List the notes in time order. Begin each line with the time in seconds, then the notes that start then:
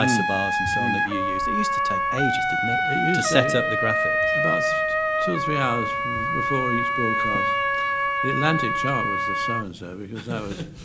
0.00 G#5
1.10 C#5
2.17 F#5
3.24 D#5
5.34 C#5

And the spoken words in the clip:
isobars and so on hmm. that you used, it used to take ages, didn't it, It to to. set up the graphics? About two or three hours before each broadcast. The Atlantic chart was the so-and-so because that was